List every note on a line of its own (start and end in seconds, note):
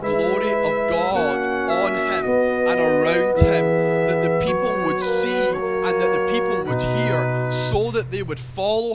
0.00 1.12 G#3
0.00 1.12 E4
0.00 1.11 B4
0.00 1.14 E5
1.12 2.23 A#3
1.12 2.23 C#4
1.12 3.36 F#4
1.12 1.69 F#5
1.69 2.22 E5
2.22 5.01 B3
2.22 3.34 B3
2.22 3.34 D#5
3.34 4.45 E3
3.34 4.45 G#4
3.34 4.47 E5
4.45 6.68 F#3
4.45 7.78 F#4
4.45 5.01 C#5
5.01 5.27 A#3
5.01 5.53 B4
5.27 5.55 B3
5.53 6.66 A#3
5.53 6.64 C#5
6.66 7.79 B2
6.66 7.77 D#4
6.66 7.77 B4